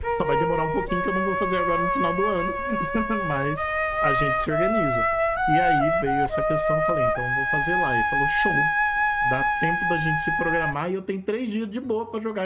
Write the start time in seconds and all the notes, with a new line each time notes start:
0.02 A#4
0.88 C#5
3.56 D#5
4.49 E5
5.36 F#5
5.80 E5
6.04 F#5
6.29 D#5
7.14 G#5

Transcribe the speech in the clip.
Só vai demorar um pouquinho que eu não vou fazer agora no final do ano. mas a gente se organiza. E aí veio essa questão, eu falei, então eu vou fazer lá. E falou, show. Dá tempo da gente se programar e eu tenho três dias de boa para jogar